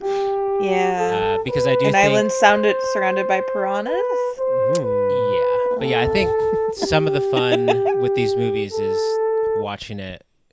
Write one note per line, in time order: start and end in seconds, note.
0.00 0.97 G4
0.97 1.45 A4
1.47 1.94 B4
1.94 3.85 C5
3.85 4.33 B4
4.37 4.82 C5
4.82 5.78 B4
5.78 6.75 A4
6.77 8.70 G4
8.70 9.67 A4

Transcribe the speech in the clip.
yeah Uh, because I do an think, island sounded surrounded by piranhas Mhm. yeah, but yeah, I think some of the fun with these movies is watching it